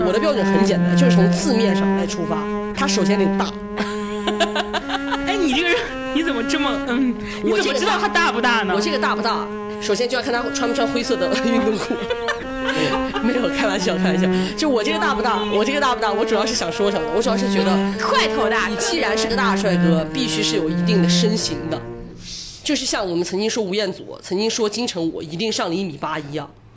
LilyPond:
\new Staff \with { instrumentName = "cello" } { \time 4/4 \tempo 4 = 87 gis8 g8 f4 g4 gis4 | g4 gis2 cis'4 | ais8 c'8 cis'4 gis2~ | gis2. cis'4 |
c'4 ais4 c'4 cis'4 | fis4 gis2 a4 | ais4 g4 a4 ais8 a8 | g8 f8 dis4 f4 ais,4 | }